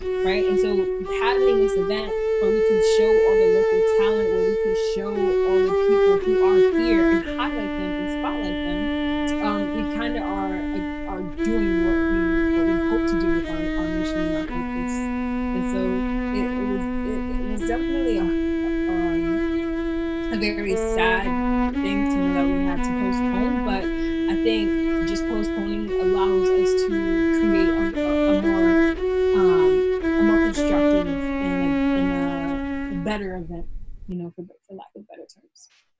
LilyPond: \new Staff \with { instrumentName = "viola" } { \time 4/4 \tempo 4 = 58 fis'4 g'4 a'2~ | a'4 fis'8 g'8 fis'8 e'8 d'4~ | d'2. e'4~ | e'4 dis'4 b2~ |
b4 e'2. | a8 b8 cis'4 b4 e'4~ | e'4 fis'4 e'4 d'8 e'8 | fis'4 e'8 d'8 cis'2 | }